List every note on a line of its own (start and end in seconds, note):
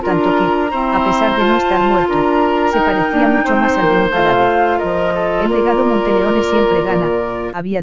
0.00 0.72 D4
0.00 0.68 F4
0.00 0.70 A#4
0.00 1.38 A#5
0.71 1.37 C4
0.71 1.40 E4
0.71 2.07 C5
1.37 2.73 F4
1.37 2.08 F4
1.37 2.07 A5
2.08 2.73 D4
2.08 3.44 A#4
2.08 2.71 A#5
2.71 3.07 D#4
2.71 4.10 D#4
2.71 4.08 G5
3.11 3.45 D4
3.44 3.79 C4
3.44 4.78 C5
3.80 4.10 A#3
4.10 4.78 A3
4.10 7.53 F4
4.10 4.79 F5
4.78 5.47 F3
4.78 5.12 A#4
4.78 5.47 D#5
5.14 5.49 A4
5.47 6.84 A#3
5.47 7.53 A#4
5.47 7.53 D5
6.85 7.53 A#2